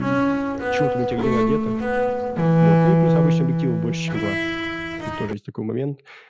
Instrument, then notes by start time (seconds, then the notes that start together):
double bass
0.00 C#4
0.59 B3
1.21 A3
1.80 B3
2.36 E3
4.14 E4
5.00 D#4